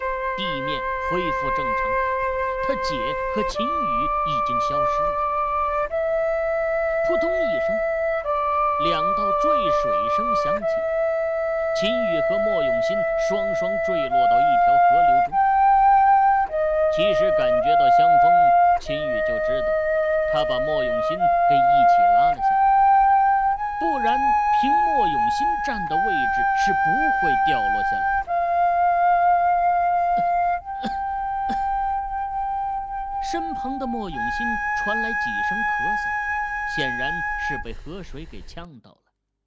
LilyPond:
\new Staff \with { instrumentName = "flute" } { \time 4/4 \tempo 4 = 51 c''2. d''4~ | d''4 e''2 d''4~ | d''4 e''2. | f''4 g''4 dis''4 f''4 |
dis''2 f''4 g''4 | gis''2 g''2 | f''2 g''2~ | g''4 gis''2. | }